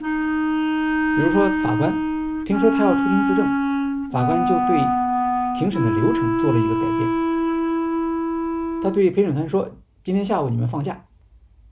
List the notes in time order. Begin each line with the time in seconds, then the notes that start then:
0.00 D#4
2.47 C#4
4.09 B3
5.70 E4